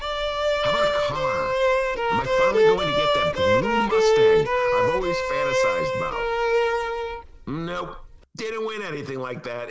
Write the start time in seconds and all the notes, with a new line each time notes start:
0.00 D5
1.15 C5
1.96 A#4
2.24 C5
2.52 A4
2.77 D5
3.35 C5
3.61 A#4
3.90 A4
4.45 B4
5.01 C5
6.11 A#4